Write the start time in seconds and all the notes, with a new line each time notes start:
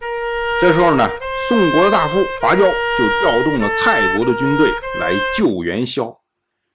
0.01 A#4
1.20 C5
2.40 A#4
3.59 A4
4.20 A#4
4.82 C5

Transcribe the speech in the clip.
这时候呢，宋国的大夫华椒就调动了蔡国的军队来救援萧。